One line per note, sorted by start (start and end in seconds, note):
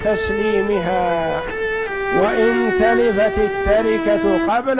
0.00 0.72 A4
0.72 1.47 B4
1.50 1.86 A4
1.86 2.24 G4
2.25 3.00 F#4
3.00 3.75 G4
3.75 4.49 E4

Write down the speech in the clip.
تسليمها. وإن تلفت التركة قبل